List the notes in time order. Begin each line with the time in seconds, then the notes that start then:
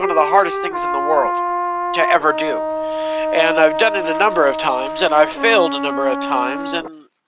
0.00 G4
0.72 F4
2.21 D#4
5.35 C#4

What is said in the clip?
one of the hardest things in the world to ever do, and I've done it a number of times, and I've failed a number of times, and